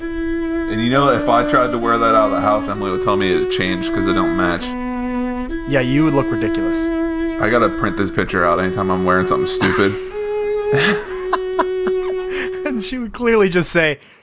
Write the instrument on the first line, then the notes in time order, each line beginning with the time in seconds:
viola
0.00 E4
0.91 D4
1.80 C#4
2.74 F#4
3.65 E4
4.59 B3
5.49 E4
8.29 F#4
10.10 G#4
11.06 F#4